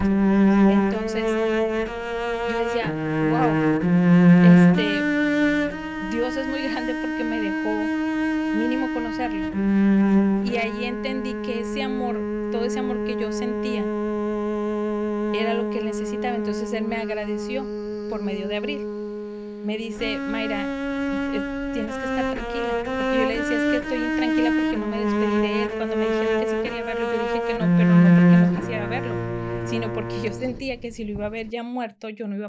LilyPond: \new Staff \with { instrumentName = "cello" } { \time 4/4 \tempo 4 = 63 g4 a4 ais4 dis4 | f4 d'4 dis'2~ | dis'2 g4 gis4~ | gis1~ |
gis1~ | gis4 cis'2 c'8 ais8 | c'8 d'8 dis'4 gis4 a4 | ais4 f4 ais,2 | }